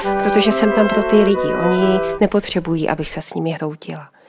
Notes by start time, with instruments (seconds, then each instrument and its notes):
0.00 bassoon G3, clarinet G4, oboe B4, flute G5
0.43 bassoon C4, oboe C5, flute E5
0.68 bassoon B3
0.87 bassoon A3, clarinet F#4
1.33 bassoon B3, oboe B4, flute D#5
1.74 bassoon E3, clarinet G4, flute E5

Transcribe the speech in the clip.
Protože jsem tam pro ty lidi. Oni nepotřebují, abych se s nimi hroutila